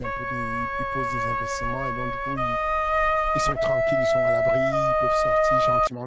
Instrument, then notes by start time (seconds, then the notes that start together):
flute
0.03 C#5
2.36 D#5
3.55 E5
4.71 D#5